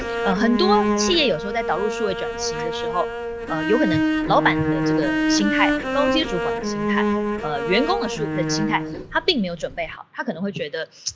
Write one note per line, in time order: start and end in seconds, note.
0.00 0.35 A#3
0.35 1.13 G#3
1.15 3.47 A#3
3.47 4.25 D#4
4.27 5.03 D#3
5.03 5.41 D#4
5.41 5.80 D4
5.82 6.21 C4
6.23 6.61 A#3
6.61 7.39 G#3
7.39 8.16 A#3
8.16 8.94 D#3